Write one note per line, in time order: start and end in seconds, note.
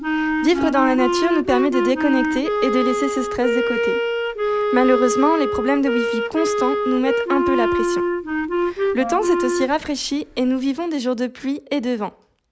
0.00 0.48 D#4
0.50 0.72 C#4
0.72 0.96 D#4
0.96 1.44 F4
1.44 1.68 F#4
1.70 1.92 F4
1.92 2.41 D#4
2.42 3.39 G#4
3.40 4.35 A#4
4.35 5.80 G#4
5.82 6.31 A#4
6.32 7.02 G#4
7.02 7.26 A#4
7.26 8.22 F4
8.22 8.47 D#4
8.47 8.71 F4
8.76 8.96 G4
8.96 9.19 A#3
9.19 9.67 F4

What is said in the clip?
Vivre dans la nature nous permet de déconnecter et de laisser ce stress de côté. Malheureusement, les problèmes de Wi-Fi constants nous mettent un peu la pression. Le temps s'est aussi rafraîchi et nous vivons des jours de pluie et de vent.